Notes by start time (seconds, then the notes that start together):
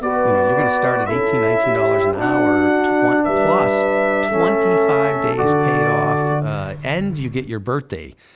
0.00 B3 F#4 B4 D5
1.06 C#4 E4 A4 E5
1.63 G4
2.16 D4 F#4 F#5
3.24 G3 B4 E5
4.28 A3 C#4 A4
5.37 D3 F#4 D5